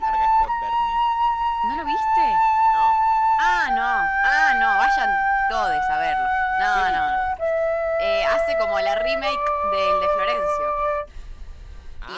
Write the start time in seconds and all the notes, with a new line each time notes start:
0.00 A5
0.47 A#5
1.84 A5
3.67 G5
5.51 F#5
7.38 E5
9.22 D5